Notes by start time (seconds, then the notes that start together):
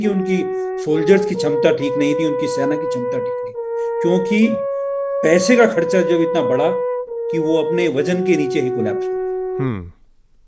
0.02 F#4
0.88 G#4
1.34 A#4
1.78 B4
3.54 A#4
4.41 C#5
5.73 B4
7.07 A#4
7.93 F#4